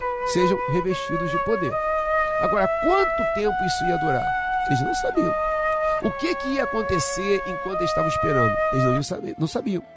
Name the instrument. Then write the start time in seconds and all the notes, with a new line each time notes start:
flute
0.00 B4
0.88 C#5
1.70 D#5
2.55 E5
3.43 F#5
5.14 D#5
6.02 C#5
7.71 D#5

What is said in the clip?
sejam revestidos de poder. Agora, quanto tempo isso ia durar? Eles não sabiam. O que, que ia acontecer enquanto eles estavam esperando? Eles não, iam saber, não sabiam.